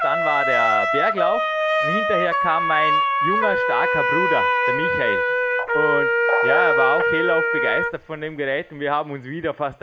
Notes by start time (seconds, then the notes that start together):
0.00 E5
1.16 D#5
2.30 C#5
3.41 B4
5.68 A#4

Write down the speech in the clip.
Dann war der Berglauf und hinterher kam mein junger, starker Bruder, der Michael. Und ja, er war auch hellauf begeistert von dem Gerät und wir haben uns wieder fast